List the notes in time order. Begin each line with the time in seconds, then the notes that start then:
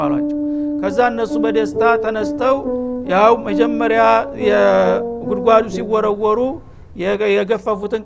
0.00 D4
0.87 C#4
1.28 D4
1.74 A3
2.19 D4
2.38 C#4
2.64 B3
3.04 C#4
3.48 D4
3.93 C#4
4.39 B3
4.81 A#3
5.24 B3
5.71 F#3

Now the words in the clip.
አሏቸው። ከዛ እነሱ በደስታ ተነስተው ያው መጀመሪያ የጉድጓዱ ሲወረወሩ የገፈፉትን